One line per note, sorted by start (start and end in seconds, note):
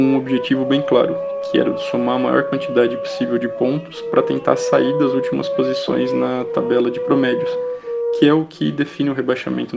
0.00 0.24 A4
0.25 0.49 B4
0.51 3.93 C#5
3.93 4.41 A#4
4.41 5.38 B4
5.38 5.86 C#5
5.86 6.35 B4
6.35 6.84 A#4
6.85 7.82 B4
7.83 8.32 A#4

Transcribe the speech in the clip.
um objetivo bem claro, que era somar a maior quantidade possível de pontos para tentar sair das últimas posições na tabela de promédios, que é o que define o rebaixamento